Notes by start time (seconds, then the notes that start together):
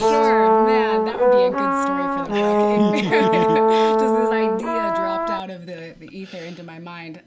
0.00 A3
1.18 B3
1.51 C#4
2.27 G#3
3.08 A3
4.64 E4